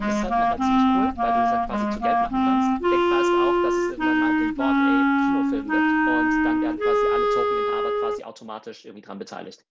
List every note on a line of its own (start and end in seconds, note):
0.00 0.27 G#3
0.28 0.56 A#3
0.57 1.13 C4
1.16 1.68 A#3
1.68 1.97 G#3
2.00 2.28 A#3
2.29 2.80 C4
2.80 3.93 F4
3.97 4.53 D#4
4.56 5.65 C#4
5.65 6.77 D#4
6.77 8.19 G#4